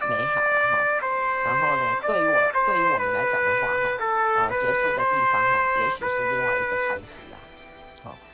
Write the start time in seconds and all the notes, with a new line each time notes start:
0.00 D5
1.01 C5
2.02 D5
2.54 C5
2.99 B4
4.00 A4
4.50 B4
4.98 C5
6.01 B4